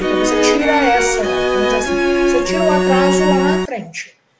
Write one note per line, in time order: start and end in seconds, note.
0.00 0.61 B3
0.00 0.59 D#4
0.00 0.29 F#4
0.00 0.58 D#5
0.29 0.60 G#4
0.58 1.23 A#3
0.58 0.90 C#4
0.58 1.22 A#4
0.58 1.20 F#5
0.94 1.86 F#4
1.22 1.83 B3
1.22 1.84 D#5
1.22 2.44 G#5
1.83 2.45 C#4
1.83 2.46 F4
1.83 3.65 C#5
2.44 3.65 F#3
2.44 3.65 F#4
2.44 3.65 A#5